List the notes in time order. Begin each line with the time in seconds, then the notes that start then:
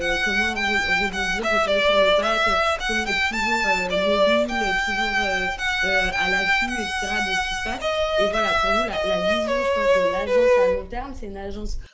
0.00 F#5
0.55 G5
1.13 F#5
1.43 E5
1.67 D5
2.22 E5
2.80 F#5
3.05 G5
3.32 A5
3.89 D5
4.48 G5
5.58 F#5
6.12 G5
6.67 F#5
7.81 D#5
8.32 E5
8.92 D#5
9.47 C#5
10.26 B4